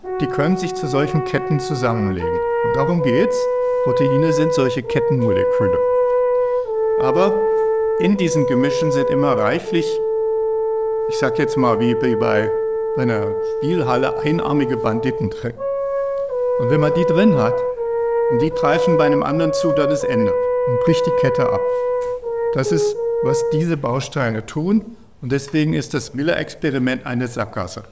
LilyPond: \new Staff \with { instrumentName = "horn" } { \time 4/4 \tempo 4 = 81 fis'2. ais'4 | b'2~ b'8 ais'8 b'4~ | b'4 a'2 b'4~ | b'4 a'2.~ |
a'1~ | a'4 cis''4 b'2 | ais'4 b'4 cis''4 b'4~ | b'2 ais'8 gis'8 ais'4 | }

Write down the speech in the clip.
die können sich zu solchen Ketten zusammenlegen. Und darum geht es. Proteine sind solche Kettenmoleküle. Aber in diesen Gemischen sind immer reichlich, ich sage jetzt mal wie bei einer Spielhalle, einarmige Banditen drin. Und wenn man die drin hat und die greifen bei einem anderen zu, dann ist Ende und bricht die Kette ab. Das ist, was diese Bausteine tun und deswegen ist das Miller-Experiment eine Sackgasse.